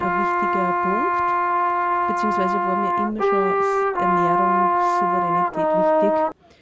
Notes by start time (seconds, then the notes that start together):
0.00 F4
3.19 G4
3.94 F4
5.52 D#4